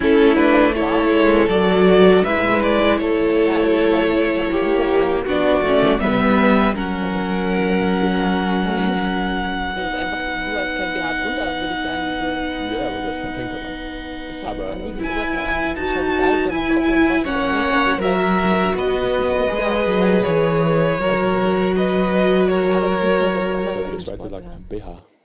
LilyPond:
<<
  \new Staff \with { instrumentName = "violin" } { \time 4/4 \tempo 4 = 80 a'8 b'8 cis''4 d''4 e''8 d''8 | cis''2. d''4 | e''4 fis''2.~ | fis''1~ |
fis''1 | gis''4 a''4 gis''4 fis''4 | e''4 dis''2 cis''4~ | cis''4 dis''4 cis''2 | }
  \new Staff \with { instrumentName = "violin" } { \time 4/4 e'4 a'2 b'4 | a'2 g'4 fis'4 | b'4 ais'2.~ | ais'4 b'2.~ |
b'1~ | b'2. cis''4 | ais'4 b'2. | ais'4 b'4 ais'2 | }
  \new Staff \with { instrumentName = "viola" } { \time 4/4 cis'8 d'8 e'4 fis'4 e'4~ | e'2. d'8 cis'8 | b4 cis'2.~ | cis'4 dis'2.~ |
dis'1 | e'4 fis'4 e'4 cis'4 | fis'2 gis'2 | fis'1 | }
  \new Staff \with { instrumentName = "cello" } { \time 4/4 a4. gis8 fis4 gis4 | a2 ais4 b8 a8 | g4 fis2.~ | fis4 b2.~ |
b1 | e'4 dis'4 e'4 ais4 | fis4 b4 gis8 fis8 e4 | fis1 | }
>>